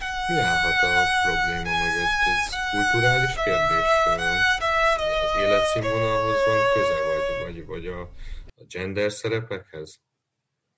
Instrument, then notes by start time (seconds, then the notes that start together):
violin
0.00 F#5
1.64 G#5
2.52 F#5
3.36 E5
4.18 F#5
4.60 E5
4.98 D#5
5.82 C#5